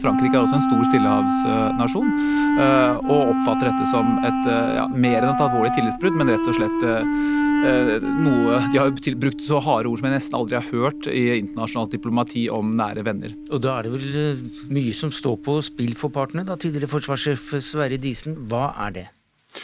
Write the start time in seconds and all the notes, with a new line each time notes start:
0.00 C4
1.97 D4
2.99 C4
5.00 B3
5.98 E4
6.96 D4
8.00 C#4
8.98 D4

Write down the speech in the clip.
Frankrike er også en stor stillehavsnasjon og oppfatter dette som et, ja, mer enn et alvorlig tillitsbrudd, men rett og slett noe De har brukt så harde ord som jeg nesten aldri har hørt i internasjonalt diplomati om nære venner. Og Da er det vel mye som står på spill for partene, da, tidligere forsvarssjef Sverre Disen. Hva er det?